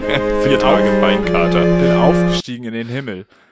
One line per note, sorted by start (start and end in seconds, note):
0.00 0.60 G#3
0.00 1.22 D#4
0.00 2.41 G#4
0.00 1.20 C5
0.62 1.22 G3
1.23 2.41 F3
1.23 2.41 F4
1.23 2.41 D5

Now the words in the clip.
Vier bin Tage auf- Beinkater. bin aufgestiegen in den Himmel.